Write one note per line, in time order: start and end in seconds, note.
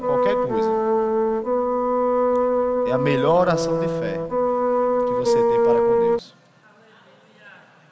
0.00 0.48 B3
0.48 1.43 A3
1.43 3.33 B3
3.33 4.28 E3
4.28 5.23 B3
5.23 6.18 A#3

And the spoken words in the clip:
qualquer coisa, é a melhor oração de fé que você tem para com Deus.